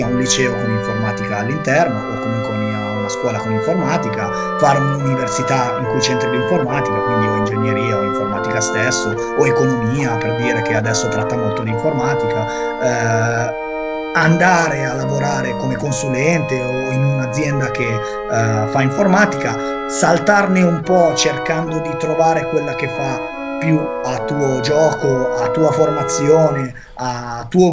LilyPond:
<<
  \new Staff \with { instrumentName = "oboe" } { \time 4/4 \tempo 4 = 72 d''2 e''2~ | e''4 d''4 e''4 c''4 | d''4 e''4 f''4 d''4 | g''4 f''8 dis''8 f''2 |
g''2 ais''4 gis''4~ | gis''4 dis''4 e''2~ | e''4 fis''4 gis''2~ | gis''4 fis''4. e''4. | }
  \new Staff \with { instrumentName = "horn" } { \time 4/4 b'2 c''2~ | c''2 b'4 a'4 | g'2 f'4. ais'8~ | ais'4 a'4 ais'2~ |
ais'2. c''4~ | c''2 cis''2~ | cis''4 b'2. | cis''2 b'2 | }
  \new Staff \with { instrumentName = "trombone" } { \time 4/4 g'1 | a'2 e'2 | d'4 c'2 ais4 | dis'8 d'8 dis'4 d'2 |
dis'1~ | dis'4 gis'2.~ | gis'4 fis'4 e'2~ | e'2 dis'4 gis'4 | }
  \new Staff \with { instrumentName = "bassoon" } { \time 4/4 g2 c'4. b8 | a8 g8 fis4 gis4 a4 | b4 c'4 a4 ais4 | dis'8 d'8 c'4 ais2 |
dis'2 g4 gis4~ | gis2 cis'2~ | cis'4 dis'4 e'4. dis'8 | cis'8 b8 a4 b4 e4 | }
>>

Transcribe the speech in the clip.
a un liceo con informatica all'interno o comunque a una scuola con informatica, fare un'università in cui c'entri l'informatica, quindi o ingegneria o informatica stessa adesso, o economia per dire che adesso tratta molto di informatica, eh, andare a lavorare come consulente o in un'azienda che uh, fa informatica, saltarne un po' cercando di trovare quella che fa più a tuo gioco, a tua formazione, a tuo